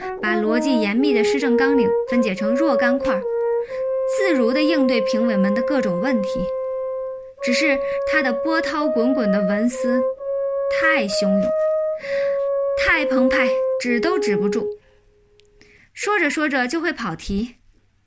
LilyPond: \new Staff \with { instrumentName = "horn" } { \time 4/4 \tempo 4 = 130 fis'8 f'8 dis'4 gis'4 ais'4~ | ais'8 c''8 cis''4. c''8 ais'4 | c''1~ | c''1 |
cis''2. dis''4~ | dis''4 c''4 cis''2 | dis''2 cis''2 | c''2 gis'2 | }